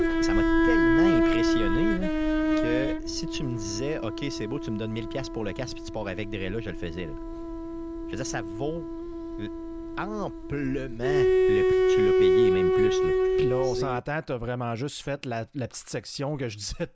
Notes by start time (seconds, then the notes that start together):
0.00 E4
2.00 D#4
2.98 E4
11.02 F#4